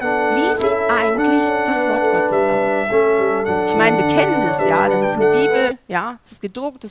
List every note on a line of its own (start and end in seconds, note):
0.00 0.57 B3
0.00 0.57 D4
0.00 1.72 A4
0.00 0.57 F#5
0.57 1.16 C#4
0.57 1.14 E4
0.57 1.18 E5
1.16 1.44 D4
1.16 2.88 D4
1.16 2.31 F#5
1.44 1.72 C#4
1.72 2.00 B3
1.72 2.87 B4
2.00 2.29 A3
2.30 2.87 G3
2.30 3.45 E5
2.87 3.18 A3
2.87 3.46 C#4
2.87 4.30 A4
3.18 3.47 G3
3.45 3.73 F#3
3.45 5.46 D4
3.45 4.58 F#5
3.73 4.00 E3
4.00 4.57 D3
4.32 4.44 B4
4.44 4.58 C#5
4.58 5.16 G3
4.58 5.16 B4
4.58 4.87 E5
4.89 5.02 F#5
5.02 5.16 G5
5.16 5.71 A3
5.16 5.71 A4
5.16 5.71 F#5
5.46 5.71 B3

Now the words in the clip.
wie sieht eigentlich das Wort Gottes aus? Ich meine, wir kennen das, ja, das ist eine Bibel, ja, es ist gedruckt, das